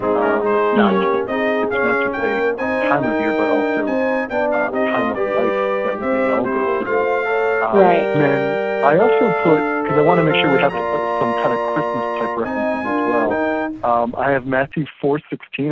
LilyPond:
<<
  \new Staff \with { instrumentName = "trumpet" } { \time 4/4 \tempo 4 = 140 gis'8 ais'8 c''4 cis''4 dis''4 | f''4 g''4 gis''4 g''4~ | g''4 gis''4 g''8 f''8 dis''4 | d''2 e''4 c''4 |
f''2 g''2~ | g''4 f''2 e''4 | f''4 ais''2.~ | ais''4 gis''2 g''4 | }
  \new Staff \with { instrumentName = "horn" } { \time 4/4 dis'4 gis'4 g'4 gis'4~ | gis'4 ais'4 c''4 ais'4~ | ais'4 c''4 d''4 g'8 a'8 | b'2 c''4 g'4 |
c''4 cis''4 d''2~ | d''2. c''4~ | c''4 d''2.~ | d''4 dis''4 ais'2 | }
  \new Staff \with { instrumentName = "trombone" } { \time 4/4 c'8 cis'8 dis'4 cis'4 dis'4 | cis'2 dis'2~ | dis'2 d'4 dis'8 f'8 | g'2. e'4 |
f'4 a'4 ais'2~ | ais'4 a'2~ a'8 g'8 | a'4 f'2.~ | f'4 dis'4 f'4 dis'4 | }
  \new Staff \with { instrumentName = "tuba" } { \time 4/4 gis2 ais4 c'4 | cis'4 ais4 c'8 d'8 dis'4 | d'4 c'4 b4 c'4 | g2 c'4. ais8 |
a2 g2~ | g4 a4 d'4 a4 | f4 ais2.~ | ais4 c'4 d'4 dis'4 | }
>>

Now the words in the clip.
Um, it's not Mm. just it's not just a time of year, but also uh, time of life that we may all go through. Um, Right. And then I also put because I want to make sure we have uh, some kind of Christmas type references as well. Um, I have Matthew four sixteen.